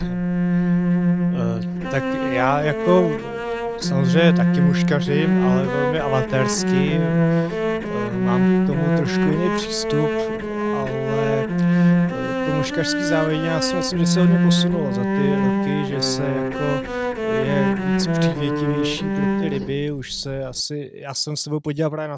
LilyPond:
\new Staff \with { instrumentName = "cello" } { \time 4/4 \tempo 4 = 98 f2. c'4~ | c'16 a4 ais4 f4.~ f16~ | f16 fis4 b8 a8 gis8 fis8 e8.~ | e16 a8 gis8 fis4 e8 fis8 gis8 a16~ |
a4 gis8. a4 f4 c'16~ | c'8. d'4 c'4 f4~ f16 | g2 c4 c'8 b8 | a8 g8 fis8 e8 d4 g4 | }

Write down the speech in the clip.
Uh, tak já jako samozřejmě taky muškařím, ale velmi amatérsky. Uh, mám k tomu trošku jiný přístup, ale Eh, to muškařský závodní, já si myslím, že se hodně posunulo za ty roky, že se jako je víc přívětivější pro ty ryby, už se asi, já jsem se podíval právě na